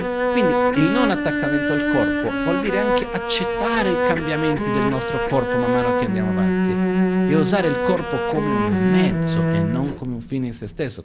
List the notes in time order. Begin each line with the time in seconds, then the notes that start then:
0.00 B3
0.74 C#4
1.13 D4
2.27 C#4
2.67 B3
3.02 A#3
3.77 B3
4.18 A#3
4.57 G#3
4.92 A#3
5.30 B3
6.06 F#3
7.59 B3
7.99 A#3
8.35 G#3
8.71 F#3
9.11 E3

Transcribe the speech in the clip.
Quindi il non attaccamento al corpo vuol dire anche accettare i cambiamenti del nostro corpo man mano che andiamo avanti e usare il corpo come un mezzo e non come un fine in se stesso,